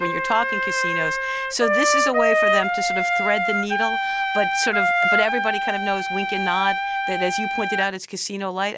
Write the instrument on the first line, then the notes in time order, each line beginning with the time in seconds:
trumpet
0.00 C5
1.59 D5
2.13 D#5
2.62 F5
3.69 G5
4.72 F5
5.26 G5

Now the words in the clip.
when you're talking casinos? So this is a way for them to sort of thread the needle, but sort of, but everybody kind of knows, wink and nod, that as you pointed out, it's casino light.